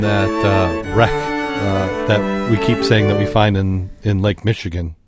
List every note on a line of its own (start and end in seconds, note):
0.00 0.84 A3
0.00 0.84 E4
0.00 0.85 C#5
0.00 0.82 A5
0.82 1.26 D3
0.82 2.51 D4
0.82 1.69 A4
0.82 2.08 F#5
1.26 1.45 D4
1.45 1.66 C#4
1.69 1.89 B3
1.69 2.53 B4
1.89 2.10 A3
2.11 2.53 G3
2.11 2.95 E5
2.51 2.95 A3
2.51 2.93 C#4
2.51 2.74 A4
2.75 2.93 G4
2.93 3.37 D3
2.93 3.38 A3
2.93 3.35 F#4
2.93 3.38 D5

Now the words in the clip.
that uh, wreck uh, that we keep saying that we find in in Lake Michigan.